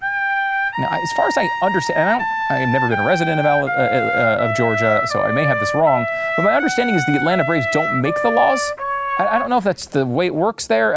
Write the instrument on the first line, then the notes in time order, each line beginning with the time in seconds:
trumpet
0.00 G5
0.72 A#5
2.18 A5
2.90 G5
3.66 F5
4.38 E5
5.09 D5
5.85 E5
6.58 F#5
7.30 E5
8.04 D5
8.78 C#5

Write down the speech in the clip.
Now, as far as I understand, I don't, I have never been a resident of, uh, uh, of Georgia, so I may have this wrong, but my understanding is the Atlanta Braves don't make the laws. I, don't know if that's the way it works there.